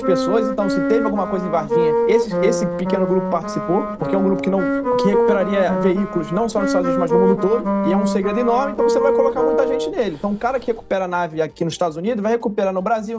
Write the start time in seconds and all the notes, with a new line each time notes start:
0.00 C4
0.57 C#4
1.13 G#3
1.68 A#3
2.30 F3
2.83 F#3
3.41 G#3
3.98 C#3
4.55 C#4
4.82 B3
5.10 A#3
5.37 G#3
5.67 F#3
5.94 G#3
6.56 C#4
6.82 C4
7.08 A#3
7.36 G#3
7.63 G3
8.22 G#3
8.77 A#3
9.36 D#3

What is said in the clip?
pessoas, então se teve alguma coisa em Varginha, esse, esse pequeno grupo participou, porque é um grupo que não que recuperaria veículos não só nos Estados Unidos, mas no mundo todo, e é um segredo enorme, então você não vai colocar muita gente nele. Então, um cara que recupera a nave aqui nos Estados Unidos vai recuperar no Brasil,